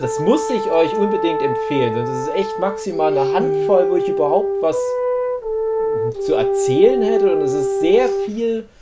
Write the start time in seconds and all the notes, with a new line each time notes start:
0.00 A4
2.91 G4
4.69 B4
5.42 A4
6.14 G4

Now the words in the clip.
das muss ich euch unbedingt empfehlen. Sondern das ist echt maximal eine Handvoll, wo ich überhaupt was zu erzählen hätte. Und es ist sehr viel,